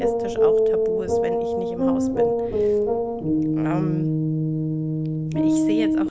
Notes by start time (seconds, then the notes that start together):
0.00 A#3
0.35 A3
1.08 A#3
1.78 C4
2.15 A#3
2.51 G#3
2.86 A#3
3.20 D#3
5.34 D#4